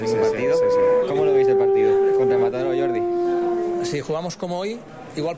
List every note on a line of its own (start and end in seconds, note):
0.00 0.37 A4
0.37 1.07 B4
1.07 2.54 G4
2.54 4.00 F4